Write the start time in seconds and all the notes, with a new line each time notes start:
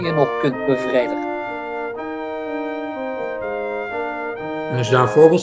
0.00 A#3 F4 A#4 D5
0.47 C4 D#4 A4 D#5
0.74 G4
0.95 D4 F4 F5
1.47 A#3 A#4
1.95 D#4 G5
2.46 D4
2.92 C4 C5
3.16 A#3
3.40 G#3 F5
3.89 A#3 D4 A#4
4.35 D#3 D#4 G5
4.84 G#3 C5 G#5